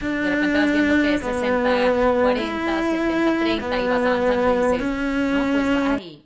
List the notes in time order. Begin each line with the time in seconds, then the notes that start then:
0.01 D4
1.21 B3
2.38 E4
3.60 B3
4.79 C#4